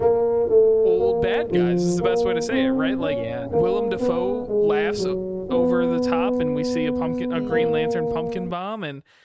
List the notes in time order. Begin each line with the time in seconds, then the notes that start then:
0.00 A#3
0.49 A3
0.99 A#3
1.51 F3
2.00 A#3
2.50 C4
3.00 C#4
3.52 A#3
3.99 B3
4.48 G#3
4.98 F#3
5.49 B3
7.49 A#3